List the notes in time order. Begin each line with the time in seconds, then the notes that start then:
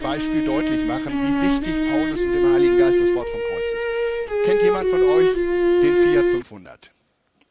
0.00 D#4
1.09 C#4
1.61 D#4
2.14 F4
3.21 A#4
4.27 G#4
4.80 F#4
5.34 F4